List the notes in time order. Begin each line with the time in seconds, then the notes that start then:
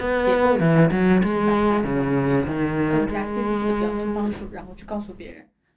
0.00 B3
0.59 E3
0.91 F#3
1.23 G#3
1.83 C#3
2.45 D#3
3.08 G#3